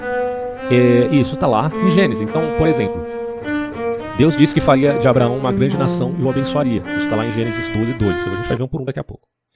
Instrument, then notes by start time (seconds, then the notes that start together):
double bass
0.00 B3
0.57 C4
1.71 A3
2.29 A#3
3.44 D4
3.74 A#3
4.00 D#4
4.28 D4
4.54 C4
4.85 A#3
5.15 G#3
5.44 G3
5.72 F3
6.27 C4
6.85 D4
7.42 E4
8.00 F4